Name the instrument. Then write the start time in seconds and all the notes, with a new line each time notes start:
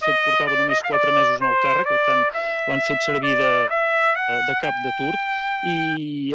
trumpet
0.01 D#5
0.46 D5
0.69 D#5
0.83 F5
0.91 D5
1.40 C5
1.85 D5
2.33 E5
3.22 D5
3.69 E5
4.15 F#5
4.63 G5